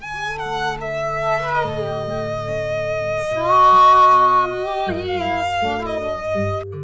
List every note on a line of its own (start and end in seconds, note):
0.00 0.38 G#5
0.38 0.77 F#5
0.80 1.54 E5
1.54 5.04 D#5
5.06 5.84 F5
5.85 6.63 D#5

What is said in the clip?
寒い朝も